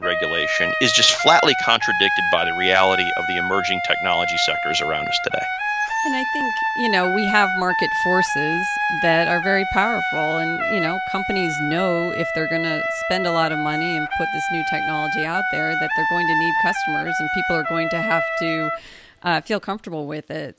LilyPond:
\new Staff \with { instrumentName = "trumpet" } { \time 4/4 \tempo 4 = 102 dis''2 f''8 fis''8 gis''4 | fis''2 f''2~ | f''4 fis''8 gis''8 a''2 | fis''4 a''4 gis''2 |
fis''2 e''8 fis''4. | e''2. fis''4 | g''2 fis''4 a''4~ | a''8 g''8 fis''4 e''2 | }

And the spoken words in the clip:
regulation is just flatly contradicted by the reality of the emerging technology sectors around us today. And I think, you know, we have market forces that are very powerful. And, you know, companies know if they're going to spend a lot of money and put this new technology out there, that they're going to need customers and people are going to have to uh, feel comfortable with it.